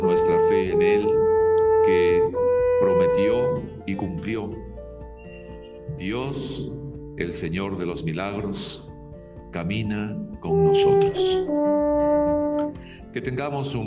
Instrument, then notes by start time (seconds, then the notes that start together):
horn
0.00 A4
0.69 G#4
1.02 A4
2.33 B4
3.63 A4
10.47 G4
11.15 F#4
11.46 D4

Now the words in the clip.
nuestra fe en Él que prometió y cumplió Dios, el Señor de los milagros, camina con nosotros. Que tengamos un